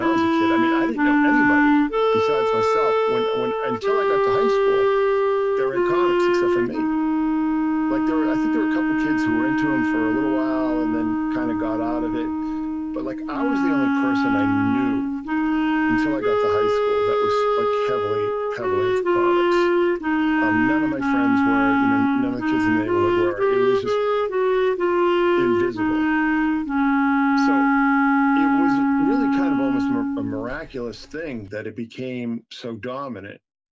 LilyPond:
\new Staff \with { instrumentName = "clarinet" } { \time 4/4 \tempo 4 = 63 e'4 d'4 a'2 | g'2 f'4 dis'4~ | dis'1~ | dis'2 cis'2 |
dis'4 gis'2~ gis'8 fis'8 | f'4 dis'4 cis'4. dis'8 | f'8 g'8 gis'8 fis'8 f'4 dis'4 | cis'1 | }